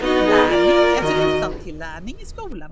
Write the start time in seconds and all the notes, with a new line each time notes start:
0.00 B3 D#4 F#4 D#5
0.25 G#4
0.46 A#3 F4 A#4 D5
1.01 D#3 F#4 D#5